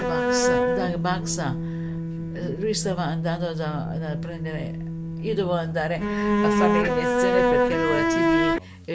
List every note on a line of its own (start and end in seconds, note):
0.00 0.85 B3
0.85 6.00 E3
6.00 6.85 G#3
6.85 7.71 B3
7.71 8.57 E4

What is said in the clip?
Baksa, da eh, lui stava andando da, da prendere io dovevo andare a farmi l'iniezione perché avevo la TB e